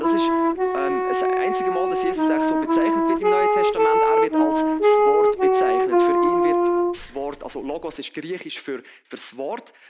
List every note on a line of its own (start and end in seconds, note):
0.00 0.54 E4
0.54 2.14 F#4
2.14 2.65 D#4
2.65 3.19 E4
3.19 3.73 G#4
3.74 4.28 A4
4.29 4.80 D#4
4.80 5.33 G#4
5.35 5.88 F#4
5.88 6.95 F4